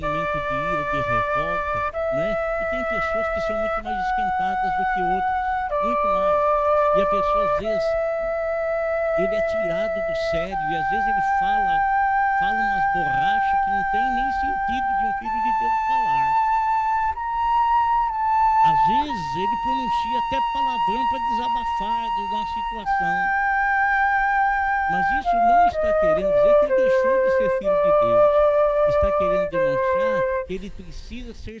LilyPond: \new Staff \with { instrumentName = "flute" } { \time 4/4 \tempo 4 = 63 d''2 e''2 | fis''2 d''2 | e''2. g''4~ | g''1 |
a''2 ais''4 a''4 | ais''1 | g''2~ g''8 f''8 dis''8 d''8 | c''4 d''2 c''4 | }